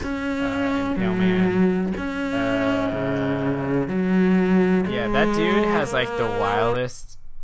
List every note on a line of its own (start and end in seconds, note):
0.02 0.96 C#4
0.96 1.93 F#3
1.97 2.92 C#4
2.92 3.88 C#3
3.88 4.84 F#3
4.86 5.82 G#3
5.82 6.76 A#3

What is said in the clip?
uh, and Pale Man. Uh, yeah, that dude has like the wildest